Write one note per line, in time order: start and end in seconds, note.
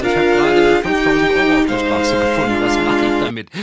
0.00 0.82 D4
0.00 0.84 F4
0.00 0.42 A#4
0.00 0.83 F5
0.42 0.83 G#4
0.83 1.65 D#4
0.83 2.46 D#4
0.83 1.68 G4
0.83 1.65 G5
1.67 3.30 G#3
1.67 2.48 C5
1.67 3.30 F5
2.46 3.28 D4
2.46 3.30 F4